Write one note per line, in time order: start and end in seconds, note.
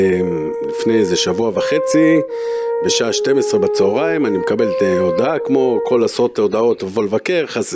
0.00 1.53 A#4
1.53 2.29 C5
2.29 3.04 A#4
3.04 4.19 G#4
4.19 4.57 A#4
4.57 5.34 C5
5.36 6.13 A#4